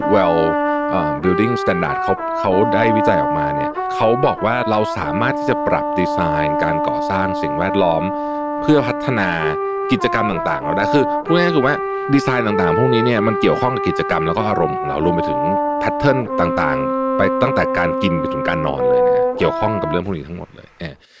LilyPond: \new Staff \with { instrumentName = "trombone" } { \time 4/4 \tempo 4 = 96 d'2 g'4 fis'8 e'8 | d'2 fis'4 e'4 | d'1~ | d'2. g'4 |
f'8 e'8 d'4 g'2 | a'4 g'2 fis'4 | d'2 c'2~ | c'2 b4 e'4 | }